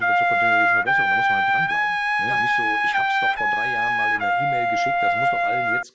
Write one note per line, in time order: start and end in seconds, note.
0.00 0.83 F5
0.85 1.68 G5
1.68 2.93 G#5
2.93 3.35 G5
3.36 4.19 G#5
4.19 5.83 F5